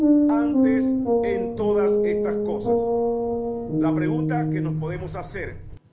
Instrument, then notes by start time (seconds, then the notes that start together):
tuba
0.00 D4
0.53 C4
1.05 A#3
1.58 G#3
2.64 A#3
3.69 D#3